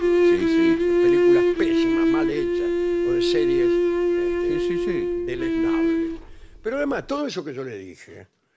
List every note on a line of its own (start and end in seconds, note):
0.00 0.38 F4
0.40 0.78 E4
0.78 1.55 F4
1.56 2.33 E4
2.33 5.38 F4
5.38 6.15 E4